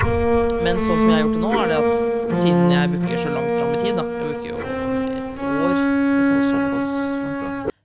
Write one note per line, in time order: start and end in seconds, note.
0.01 0.76 A#3
0.76 1.52 A3
1.55 2.30 A#3
2.30 3.06 F3
3.06 4.60 A#3
4.62 5.37 C4
5.37 7.67 C#4